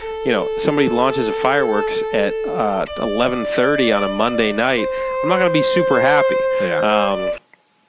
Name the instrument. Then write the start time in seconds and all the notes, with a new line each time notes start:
violin
0.00 A4
2.86 D5
4.76 C5
7.10 D5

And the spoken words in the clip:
you know, somebody launches a fireworks at uh, 11:30 on a Monday night. I'm not going to be super happy. Yeah. Um,